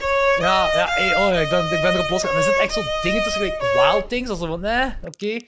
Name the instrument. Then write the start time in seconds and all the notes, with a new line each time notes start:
violin
0.00 C#5
0.40 D#5
0.86 F5
1.33 D#5
2.23 C#5
2.69 D#5
3.60 C#5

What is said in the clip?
Ja, ja hey, oh, ik, ben, ik ben erop losgegaan. Er zitten echt zo dingen tussen, gelijk wild things, als van, nee, oké.